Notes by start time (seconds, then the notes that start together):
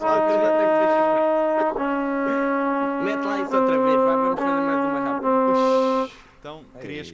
0.00 D#4
1.77 C#4
3.49 C4
4.38 C#4
5.21 C4